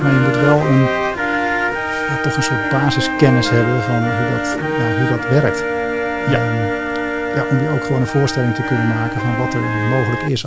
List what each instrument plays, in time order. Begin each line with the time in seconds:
0.00 double bass A#3, cello D4, trumpet F4, clarinet A#4
0.57 double bass C4, cello G4, trumpet C5, clarinet D#5
1.13 double bass D4, cello F4, trumpet A#4, clarinet F5
1.73 double bass D#4, cello D#4, clarinet G5
2.60 double bass D4
2.87 double bass C4, trumpet C5
3.19 double bass A#3
3.43 double bass G#3, clarinet F5
4.01 double bass A#3, cello D4, trumpet A#4
4.60 double bass D#3, cello D#4, clarinet G5
5.15 double bass A#3, cello D4, clarinet F5
8.02 double bass D#4, cello D#4, clarinet G5
8.61 double bass D4
9.18 double bass C4, trumpet C5
9.60 clarinet G#5
9.73 double bass G#3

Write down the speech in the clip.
Maar je moet wel een, ja, toch een soort basiskennis hebben van hoe dat, ja, hoe dat werkt. Ja. Um, ja, om je ook gewoon een voorstelling te kunnen maken van wat er mogelijk is.